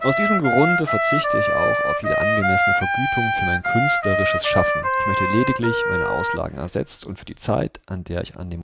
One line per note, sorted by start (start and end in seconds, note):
0.00 0.40 E5
0.43 0.83 F5
0.85 1.23 E5
1.23 2.03 D5
2.03 2.41 D#5
2.41 2.81 F5
2.81 3.61 G5
3.63 4.02 F5
4.02 4.42 D#5
4.43 4.83 D5
4.83 5.62 C5
5.62 6.42 A#4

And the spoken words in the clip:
Aus diesem Grunde verzichte ich auch auf jede angemessene Vergütung für mein künstlerisches künstlerisches Schaffen. Ich möchte lediglich meine Auslagen ersetzt und für die Zeit, an der ich an dem